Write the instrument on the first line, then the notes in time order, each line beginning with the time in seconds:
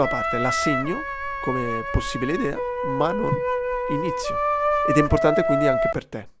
flute
0.02 E5
0.83 C#5
2.54 B4
4.23 D5
5.09 E5